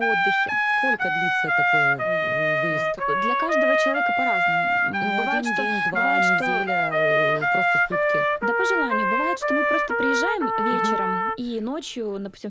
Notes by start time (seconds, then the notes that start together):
0.00 G5
0.48 G#5
0.98 F#5
1.47 F5
1.98 D#5
2.98 C#5
3.48 D#5
3.94 F5
4.92 G5
5.44 G#5
5.94 F5
6.41 G5
6.66 F5
6.91 D#5
7.40 F5
7.90 D5
8.41 A#4
8.89 C5
9.41 D5
9.89 A#4
10.40 A4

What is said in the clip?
отдыхе. Сколько длится такой Ой, выезд? Для каждого человека по-разному. Ну, бывает, один что, день, два, бывает, что неделя, э, просто сутки. Да по желанию. Бывает, что мы просто приезжаем вечером и ночью, допустим,